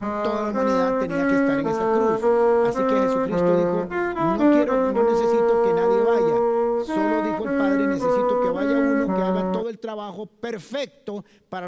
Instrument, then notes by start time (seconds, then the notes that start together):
bassoon
0.01 G#3
0.53 C4
1.08 C#4
1.63 A3
2.21 A#3
2.73 C4
3.30 F3
3.89 F4
4.14 E4
4.38 D4
4.67 C4
4.93 A#3
6.86 D#4
7.43 C#4
7.99 B3
8.53 C#4
9.07 F#3